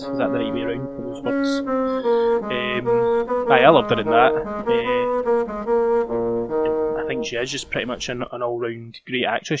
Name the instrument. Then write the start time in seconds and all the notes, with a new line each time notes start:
bassoon
0.00 C#3
1.22 C#4
1.65 C4
2.02 A#3
2.40 G#3
2.84 A#3
3.27 B3
3.45 A#3
3.66 G#3
4.03 D#3
4.43 G#3
4.65 A#3
4.83 B3
5.24 A#3
5.47 G#3
5.65 A#3
6.08 A#2
6.48 D#3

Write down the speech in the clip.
Is that the right way around for those words? Um, aye, I loved her in that. Uh, and I think she is just pretty much an, an all round great actress.